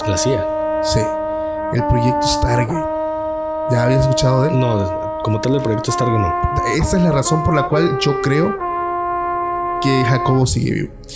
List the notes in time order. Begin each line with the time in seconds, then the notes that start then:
0.00 D#4
1.76 D4
2.72 D#4
5.87 F4
6.82 D#4
7.24 F4
7.71 G4
8.59 F4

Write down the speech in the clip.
La CIA. Sí. El proyecto Stargate. ¿Ya habías escuchado de él? No, como tal el proyecto Stargate no. Esta es la razón por la cual yo creo que Jacobo sigue vivo.